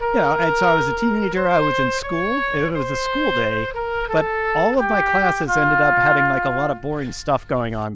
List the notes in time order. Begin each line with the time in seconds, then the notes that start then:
0.00 A#4
1.35 C5
2.02 C#5
2.74 C5
3.74 A#4
4.08 A4
4.79 G4
5.46 F4